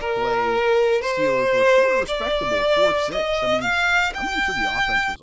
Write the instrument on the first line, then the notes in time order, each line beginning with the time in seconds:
violin
0.00 A#4
1.01 C5
2.07 D5
3.12 D#5
3.61 F5
4.13 G5